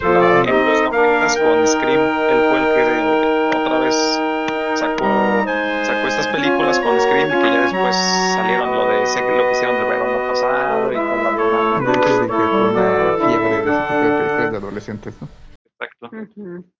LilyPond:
<<
  \new Staff \with { instrumentName = "trumpet" } { \time 4/4 \tempo 4 = 132 c''8 d''8 dis''4 f''4 g''4~ | g''1~ | g''2. ais''4 | gis''2. ais''4 |
gis''4 ais''2 dis''4~ | dis''1 | e''4 cis''4 b'4 cis''4 | d''4 e''4 fis''2 | }
  \new Staff \with { instrumentName = "clarinet" } { \time 4/4 a'4 g'8 a'8 ais'2~ | ais'1~ | ais'1 | c''2 cis''2~ |
cis''2. b'4~ | b'1~ | b'4 a'4 fis'8 gis'8 a'4~ | a'1 | }
  \new Staff \with { instrumentName = "saxophone" } { \time 4/4 f'4 dis'4 d'4 dis'4~ | dis'1~ | dis'1~ | dis'2 f'4 fis'4 |
f'4 fis'2.~ | fis'1 | e'2 d'4 e'4 | fis'4 e'4 d'2 | }
  \new Staff \with { instrumentName = "bassoon" } { \time 4/4 f4 c'4 ais4 dis4~ | dis1~ | dis2 dis'4 g4 | gis2 cis'8 c'8 ais4 |
cis'4 fis2 b4~ | b2.~ b8 a8 | gis4 a4 b4 a8 g8 | fis8 e8 d8 cis8 d2 | }
>>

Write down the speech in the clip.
la, en los noventas con Scream, él fue el que de- otra vez sacó, sacó estas películas con Scream y que ya después salieron lo de, lo que hicieron el verano pasado y todas las demás, ¿no? Sí, sí, que fue una fiebre de ese tipo de películas de adolescentes, ¿no? Exacto.